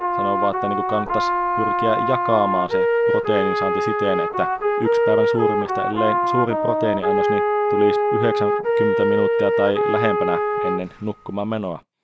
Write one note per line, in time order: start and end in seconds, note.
0.00 0.52 F4
0.52 1.06 F#4
1.08 2.69 F4
2.69 3.23 A#4
3.24 4.32 G#4
4.33 4.60 F#4
4.60 4.84 G#4
4.84 5.38 A#4
5.38 5.65 G#4
5.67 5.94 F#4
5.96 6.48 F4
6.48 7.02 D#4
7.02 8.63 G#4
8.63 9.71 A#4
9.74 10.83 G#4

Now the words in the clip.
sanon vaan, että niin kannattaisi pyrkiä jakamaan se proteiinin saanti siten, että yksi päivän suurimmista, ellei suurin proteiiniannos, niin tulisi 90 minuuttia tai lähempänä ennen nukkumaan menoa.